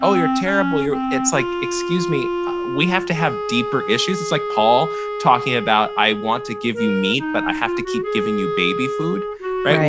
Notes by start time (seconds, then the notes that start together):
0.00 C4
0.43 C#4
0.88 C4
1.33 F4
3.12 G#4
6.73 A#4
7.16 D#4
7.63 F4
7.83 F#4
8.03 G#4
9.39 F#4